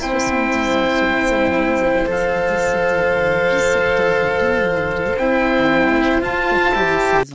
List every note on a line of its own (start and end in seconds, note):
0.00 2.07 C4
0.00 2.06 E4
0.00 7.23 C5
0.00 2.08 G5
2.06 5.17 F3
2.06 5.16 A4
2.06 5.17 F5
5.17 6.21 C4
5.17 6.21 E4
5.17 6.21 G5
6.21 6.70 F4
6.21 6.73 F4
6.21 7.23 A5
6.70 7.22 E4
6.70 7.23 G4